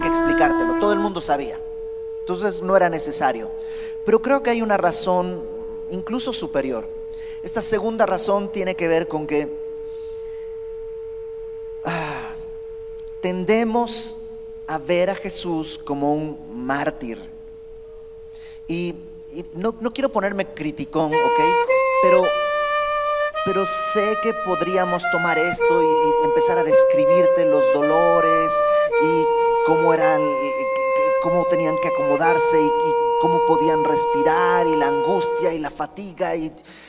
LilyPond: \new Staff \with { instrumentName = "saxophone" } { \time 4/4 \tempo 4 = 54 e'4 a'2.~ | a'1~ | a'1~ | a'1~ |
a'2. ais'8 c''8 | d''4 dis''4. f''8 ais'4 | c''4 d''4 ais'4 c''4~ | c''4 ais'2. | }